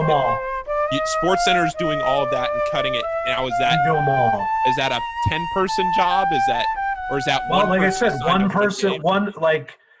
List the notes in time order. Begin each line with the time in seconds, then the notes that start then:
0.00 C5
0.66 D5
0.87 D#5
1.28 F5
1.74 D#5
2.16 D5
3.02 E5
3.49 F5
3.92 G5
4.38 A5
4.77 A#5
5.67 A5
6.09 G5
6.53 A5
6.75 G5
6.95 F#5